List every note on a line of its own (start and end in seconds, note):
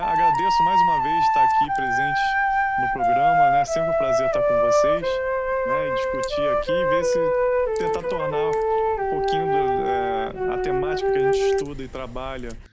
0.00 0.33 A5
0.33 0.99 A#5
0.99 1.66 A5
1.67 2.98 G5
2.98 3.65 F5
3.66 4.32 E5
4.32 4.99 D5
5.01 6.30 C5
6.30 6.63 D5
6.66 7.00 C5
7.00 7.66 B4
7.66 7.99 A4
8.02 8.18 B4
8.18 8.31 C5
8.31 8.98 A4
8.98 10.31 G4
10.33 10.99 F#4
10.99 11.66 G4